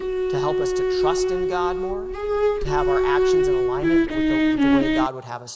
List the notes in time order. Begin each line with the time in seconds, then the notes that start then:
0.00 F#4
2.14 G#4
2.66 F#4
3.83 E4
4.09 D#4
4.57 C#4
4.81 D#4